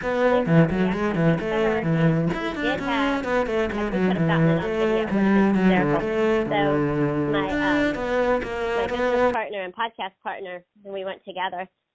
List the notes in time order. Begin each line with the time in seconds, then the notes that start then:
0.02 B3
0.46 E3
0.70 F#3
0.92 G#3
1.15 E3
1.40 A3
1.82 E3
2.33 E4
2.55 D4
2.79 C#4
3.23 B3
3.46 A3
3.72 G#3
3.92 F#3
4.16 E3
4.61 A3
5.10 G3
5.54 F#3
5.76 D3
5.99 A3
6.46 D3
7.49 D4
7.94 B3
8.43 A#3
8.89 B3